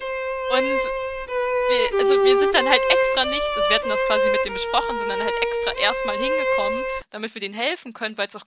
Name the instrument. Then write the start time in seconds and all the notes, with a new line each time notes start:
violin
0.00 C5
1.27 B4
1.91 G4
2.54 C5
3.22 D5
3.82 C5
4.47 A#4
5.74 C5